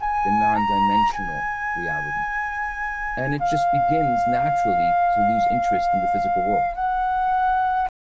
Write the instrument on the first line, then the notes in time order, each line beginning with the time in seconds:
flute
0.00 G#5
0.55 A#5
1.12 G#5
3.39 F5
6.75 F#5